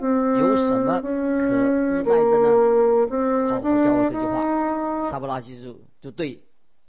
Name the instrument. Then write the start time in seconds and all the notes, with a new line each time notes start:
bassoon
0.00 C4
1.02 C#4
2.04 A#3
3.09 C4
3.62 D4
4.11 D#4